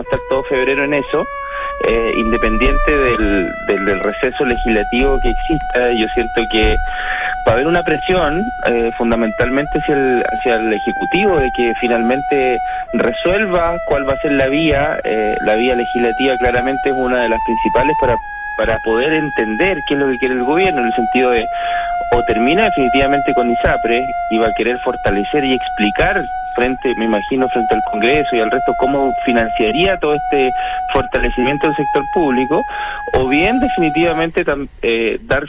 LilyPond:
\new Staff \with { instrumentName = "flute" } { \time 4/4 \tempo 4 = 56 b'4 cis''4 d''4 e''4 | fis''1~ | fis''8 e''8 fis''4 g''4 fis''4 | e''2 fis''2 |
a''4 gis''2 fis''4 | f''2. fis''4~ | fis''4 gis''8 fis''8 f''2 | fis''4 gis''2 fis''4 | }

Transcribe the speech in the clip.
a estar todo febrero en eso. Eh, independiente del, del, receso legislativo que exista, yo siento que va a haber una presión eh, fundamentalmente hacia el, el Ejecutivo de que finalmente resuelva cuál va a ser la vía. Eh, la vía legislativa claramente es una de las principales para para poder entender qué es lo que quiere el gobierno, en el sentido de o termina definitivamente con ISAPRE y va a querer fortalecer y explicar frente, me imagino, frente al Congreso y al resto, cómo financiaría todo este fortalecimiento del sector público, o bien definitivamente eh, dar